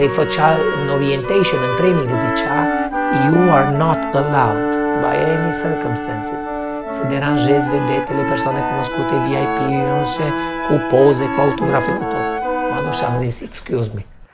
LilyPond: <<
  \new Staff \with { instrumentName = "flute" } { \time 4/4 \tempo 4 = 145 cis''2. d''4~ | d''4 e''4 fis''4 g''4 | fis''4 e''4 fis''2~ | fis''1~ |
fis''8 e''4 fis''4 gis''4 a''8~ | a''4. gis''4 fis''4.~ | fis''8 gis''2~ gis''8 a''4 | gis''4 fis''2 gis''4 | }
  \new Staff \with { instrumentName = "oboe" } { \time 4/4 ais'2. b'4~ | b'4 a'2 g'4 | d''4 a'2.~ | a'1~ |
a'2~ a'8 b'4 a'8~ | a'8 b'2 cis''4 b'8~ | b'2. cis''4 | gis'4 cis''4 b'2 | }
  \new Staff \with { instrumentName = "clarinet" } { \time 4/4 fis'1 | g'4 e'4 d'8 cis'8 d'4~ | d'4 cis'4 d'2~ | d'1~ |
d'8 a4 d'2 e'8~ | e'8 b4 e'2 dis'8~ | dis'8 e'2.~ e'8~ | e'2 dis'4 b4 | }
  \new Staff \with { instrumentName = "bassoon" } { \time 4/4 fis2. b4~ | b4 cis'4 d'4 b4 | g4 a4 d2~ | d2.~ d8 d'8~ |
d'8 cis'4 d'4 b4 cis'8~ | cis'8 dis'4 e'4 a4 b8~ | b8 e4 e'4 dis'8 cis'4 | b4 a4 b4 e4 | }
>>